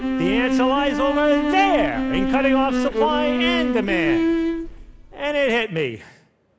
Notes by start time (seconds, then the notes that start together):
0.00 C4
0.75 D4
1.93 C4
2.69 B3
2.94 A3
3.07 B3
3.87 E4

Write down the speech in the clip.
The answer lies over there in cutting off supply and demand. And it hit me.